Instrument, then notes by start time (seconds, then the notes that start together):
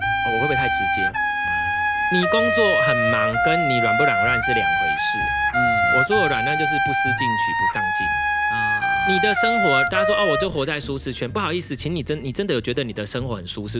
trumpet
0.00 G5
1.13 G#5
2.22 D#5
3.32 F5
4.42 G5
4.96 G#5
5.52 F5
6.10 G5
7.18 A#5
7.73 G#5
8.81 G5
9.35 F5
9.93 D#5